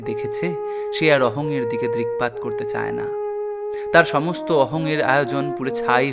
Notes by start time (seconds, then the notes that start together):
0.01 G#4
1.41 A#4
2.32 G#4
4.25 D#4
4.72 C#4
4.92 D#4
5.16 F4
5.61 A#3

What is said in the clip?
দেখেছে, সে আর অহংয়ের দিকে দৃকপাত করতে চায় না। তার সমস্ত অহংয়ের আয়োজন পুরে ছাই